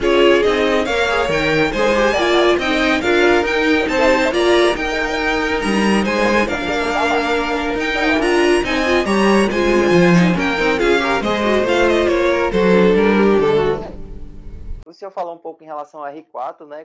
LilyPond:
<<
  \new Staff \with { instrumentName = "violin" } { \time 4/4 \tempo 4 = 139 cis''4 dis''4 f''4 g''4 | gis''2 g''4 f''4 | g''4 a''4 ais''4 g''4~ | g''4 ais''4 gis''4 f''4~ |
f''2 g''4 ais''4 | gis''4 ais''4 gis''2 | g''4 f''4 dis''4 f''8 dis''8 | cis''4 c''4 ais'4 a'4 | }
  \new Staff \with { instrumentName = "violin" } { \time 4/4 gis'2 cis''2 | c''4 d''4 dis''4 ais'4~ | ais'4 c''4 d''4 ais'4~ | ais'2 c''4 ais'4~ |
ais'1 | dis''4 cis''4 c''2 | ais'4 gis'8 ais'8 c''2~ | c''8 ais'8 a'4. g'4 fis'8 | }
  \new Staff \with { instrumentName = "viola" } { \time 4/4 f'4 dis'4 ais'8 gis'8 ais'4 | gis'8 g'8 f'4 dis'4 f'4 | dis'2 f'4 dis'4~ | dis'2. d'4~ |
d'2 dis'4 f'4 | dis'8 f'8 g'4 f'4. dis'8 | cis'8 dis'8 f'8 g'8 gis'8 fis'8 f'4~ | f'4 fis'8 d'2~ d'8 | }
  \new Staff \with { instrumentName = "cello" } { \time 4/4 cis'4 c'4 ais4 dis4 | gis4 ais4 c'4 d'4 | dis'4 c'4 ais4 dis'4~ | dis'4 g4 gis4 ais4~ |
ais2 dis'4 d'4 | c'4 g4 gis4 f4 | ais8 c'8 cis'4 gis4 a4 | ais4 fis4 g4 d4 | }
>>